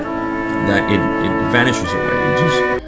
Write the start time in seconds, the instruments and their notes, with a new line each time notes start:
0.00 cello A2 C#4, saxophone E4, trumpet A4
1.83 cello B3, saxophone B4, trumpet D5
1.89 cello F#4